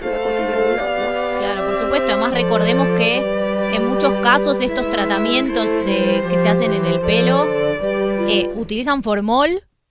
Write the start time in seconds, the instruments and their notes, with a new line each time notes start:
0.00 cello A3, viola A4, horn C5, violin F5
0.77 cello B3, viola G4, horn D5
1.55 cello C4, violin E5
1.93 horn C5
2.31 cello F3, viola A4, violin D5
3.10 cello G3, viola G4, horn B4
4.67 cello G#3, viola E4, violin E5
5.47 cello A3, horn A4, violin C5
5.84 cello G3, horn B4
6.22 cello F3, viola G4, horn C5
6.64 cello E3
7.01 cello F3, viola A4, violin D5
7.43 cello D3
7.79 cello G3, viola G4, horn B4
8.17 viola F4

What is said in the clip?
la cotidianeidad, ¿no? Claro, por supuesto. Además recordemos que en muchos casos estos tratamientos de que se hacen en el pelo eh, utilizan formol,